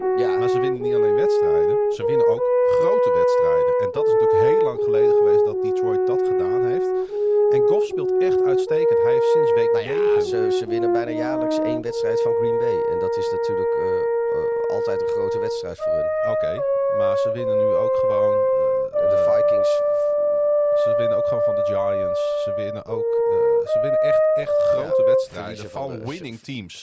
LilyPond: \new Staff \with { instrumentName = "horn" } { \time 4/4 \tempo 4 = 76 fis'4 gis'4. ais'8 b'4~ | b'4 a'4 gis'4 fis'4~ | fis'4 gis'4 fis'4 ais'4~ | ais'8 gis'8 fis'8 f'8 dis'4 ais'4~ |
ais'1 | dis''4 cis''4 c''2 | d''1~ | d''4 ais'4 dis''4 d''8 c''8 | }